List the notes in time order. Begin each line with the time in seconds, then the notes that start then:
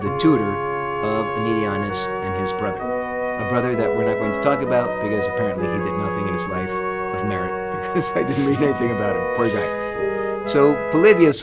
0.00 C#3 F4 G#4 C#5
1.87 F#3 F#4 A#4
2.79 B3 B4 D#5
3.71 G#3 B3 E5
4.18 C#4
4.64 F#3 D#4 D#5
5.14 B3
5.55 F3 G#4 D5
5.79 C#5
6.50 F#3 F#4 A#4
8.54 B3 B4 D#5
9.04 A#3
9.48 G#3 G#4
9.94 G3 A#4
10.40 G#3 B4 E5